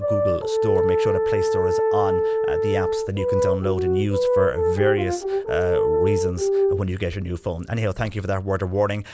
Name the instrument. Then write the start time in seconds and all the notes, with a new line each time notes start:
horn
0.00 D5
0.41 A4
3.15 B4
3.61 F#4
4.10 B4
4.54 A4
4.76 G4
4.97 F4
5.21 G4
5.45 A4
6.37 G4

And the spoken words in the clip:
Google Store. Make sure the Play Store is on uh, the apps that you can download and use for various uh, reasons when you get your new phone. Anyhow, thank you for that word of warning.